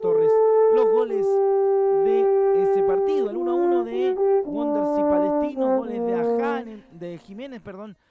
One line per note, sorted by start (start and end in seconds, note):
0.00 1.08 A4
1.08 3.30 G4
3.31 3.86 F4
3.91 4.16 F#4
4.16 4.43 G4
4.45 5.55 D4
5.55 5.82 C4
5.83 6.66 A#3